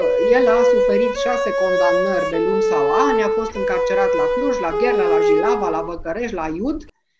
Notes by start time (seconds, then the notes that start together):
0.00 B4
1.14 C#5
2.32 A4
3.54 B4
4.70 G#4